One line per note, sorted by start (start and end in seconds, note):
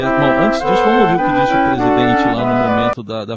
0.00 0.61 C4
0.00 0.60 E4
0.00 0.59 G4
0.00 0.60 E5
0.59 0.88 B3
0.59 1.17 A4
0.59 1.17 C5
0.59 1.18 F#5
0.88 1.16 A3
1.16 1.46 B3
1.16 1.46 D4
1.16 1.75 B4
1.16 1.75 G5
1.46 1.77 C#4
1.46 1.76 E4
1.75 2.35 D4
1.75 2.06 F#4
1.75 2.37 A4
1.75 2.34 F#5
2.08 2.36 C#4
2.35 2.93 G#3
2.35 2.93 B3
2.35 2.93 B4
2.35 2.67 E5
2.67 2.93 D5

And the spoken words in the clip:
A... Bom, antes disso, vamos ouvir o que disse o presidente lá no momento da, da